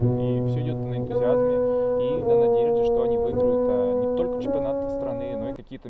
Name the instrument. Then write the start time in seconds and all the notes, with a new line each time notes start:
tuba
0.00 B2
1.09 B3
2.21 A#3
3.32 B3
4.44 C#4